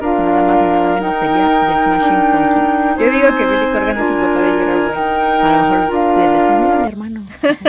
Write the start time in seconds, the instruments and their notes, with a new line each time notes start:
0.00 bassoon D4, clarinet F4, oboe A#4, flute F5
0.99 clarinet D#4, bassoon D#4, flute G5
2.00 bassoon D4
2.96 bassoon C4, oboe C5, flute G#5
3.95 bassoon D4, clarinet F4, oboe A#4
4.90 bassoon D#4, clarinet D#4, flute G5
5.87 bassoon D4, clarinet F4
5.93 flute F5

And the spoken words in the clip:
nada más ni nada menos, sería The Smashing Pumpkins. Yo digo que Billy Corgan es el papá de Gerard Way. A lo mejor le decía, mira a mi hermano.